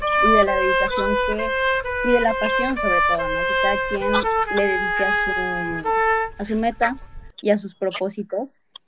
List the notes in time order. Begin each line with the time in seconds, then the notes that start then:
0.00 D5
0.46 C5
0.90 B4
1.37 C5
1.84 B4
2.27 C5
2.75 D5
3.17 C5
4.00 B4
4.23 A4
4.46 G#4
5.84 A4